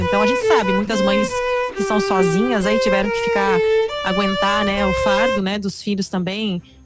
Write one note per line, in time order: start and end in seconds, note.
0.01 0.41 B4
0.41 0.61 A4
0.61 0.83 B4
0.91 1.29 C5
1.29 1.72 B4
1.74 2.61 G4
2.61 3.02 C5
3.02 3.46 A#4
3.46 3.88 A4
3.88 4.75 D5
4.75 5.40 C5